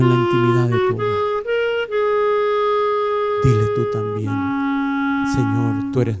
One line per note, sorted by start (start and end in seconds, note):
0.00 0.68 F4
0.68 0.92 F#4
0.96 1.43 G#4
1.44 1.88 A#4
1.88 4.23 G#4
4.23 6.12 C#4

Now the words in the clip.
en la intimidad de tu hogar. Dile tú también, Señor, tú eres